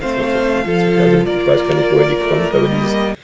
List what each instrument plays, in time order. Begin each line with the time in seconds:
0.00 cello A3, viola C4, violin C5 F5
0.64 cello F3, viola F4, violin A4
1.25 cello A#3, violin A#4 D5
2.21 cello A3
2.51 cello G3, viola A#3, violin D#5